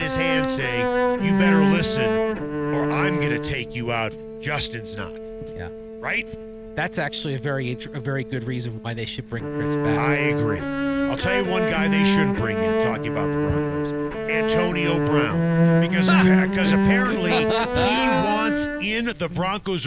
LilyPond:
\new Staff \with { instrumentName = "cello" } { \time 4/4 \tempo 4 = 102 c'4 b4 g4 a4 | d2 a2~ | a1~ | a1 |
d2 cis'4 b8 a8 | g4 a4 d2 | a4 d4 e4 fis4 | g4 a4 b8 c'8 d'4 | }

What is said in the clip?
his hand, saying, "You better listen, or I'm going to take you out." Justin's not Yeah. right. That's actually a very int- a very good reason why they should bring Chris back. I agree. I'll tell you one guy they shouldn't bring in talking about the Broncos. Antonio Brown because because apparently he wants in the Broncos